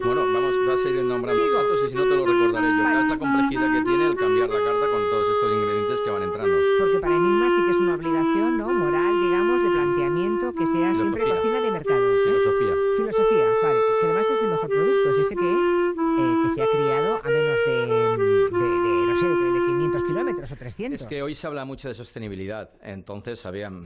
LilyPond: \new Staff \with { instrumentName = "clarinet" } { \time 4/4 \tempo 4 = 94 fis'2 gis'4 fis'8 f'8 | dis'4 cis'8 dis'8 f'8 fis'8 gis'4~ | gis'2 g'4 f'4~ | f'8 e'4 f'2~ f'8~ |
f'8 e'4 a'4 g'4.~ | g'8 a'2~ a'8 g'4 | f'4 e'4 a'4 ais'4 | a'8 g'8 f'2. | }